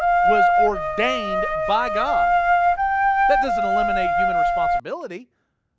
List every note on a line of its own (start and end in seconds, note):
0.00 0.69 F5
0.71 2.06 D#5
2.06 2.75 F5
2.76 3.45 G5
3.46 4.80 F5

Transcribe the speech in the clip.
was ordained by God. That doesn't eliminate human responsibility,